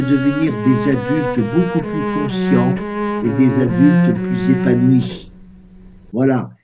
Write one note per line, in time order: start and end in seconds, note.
0.00 0.46 C#4
0.46 0.93 G#3
0.93 1.38 B3
1.38 1.83 A#3
1.83 2.29 G#3
2.30 2.76 F#3
2.79 3.24 G#3
3.24 3.68 C#3
3.68 4.15 F3
4.16 5.09 F#3